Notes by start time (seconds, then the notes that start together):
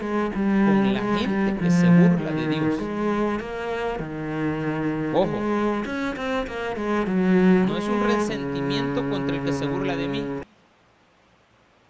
0.00 G#3
0.35 G3
0.94 G#3
1.25 G3
1.60 F3
2.17 D#3
2.78 G#3
3.40 A#3
3.99 D#3
5.23 G#3
5.85 C#4
6.16 C4
6.47 A#3
6.76 G#3
7.06 F#3
7.67 G#3
8.28 C#3